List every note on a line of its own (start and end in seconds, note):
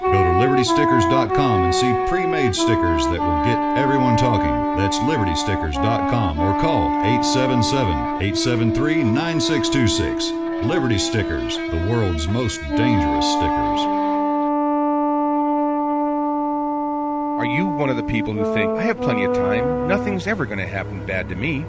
0.01 0.64 F#4
0.64 1.26 E4
1.26 2.52 F#4
2.53 3.14 E4
3.14 5.67 D4
5.69 6.32 C#4
6.33 8.21 D4
8.21 12.63 E4
12.64 18.30 D4
18.30 18.94 A3
18.94 20.20 B3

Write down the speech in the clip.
Go to libertystickers.com and see pre made stickers that will get everyone talking. That's libertystickers.com or call 877 873 9626. Liberty Stickers, the world's most dangerous stickers. Are you one of the people who think, I have plenty of time, nothing's ever going to happen bad to me?